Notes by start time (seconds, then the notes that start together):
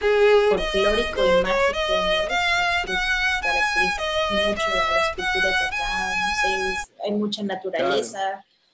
0.01 G#4
0.57 D#5
1.15 C5
1.45 C#5
1.73 D#5
2.28 F5
2.86 F#5
3.42 G#5
3.98 D#5
4.56 E5
5.18 F#5
5.71 G#5